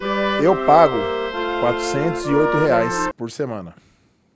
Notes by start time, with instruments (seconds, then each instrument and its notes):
0.00 bassoon G3, clarinet G4, oboe B4, flute D5
0.43 bassoon C4, oboe C5, flute E5
0.91 bassoon A#3
1.31 bassoon A3, clarinet F4, flute F5
2.22 bassoon A#3, oboe A#4, flute D5
2.67 bassoon F3, oboe A4, flute C5
2.92 clarinet D#4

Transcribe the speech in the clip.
eu pago 408 reais por semana